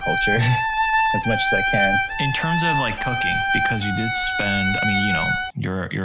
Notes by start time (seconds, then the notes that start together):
0.00 G5
0.40 A5
1.23 G5
2.09 A5
2.96 G5
3.81 F#5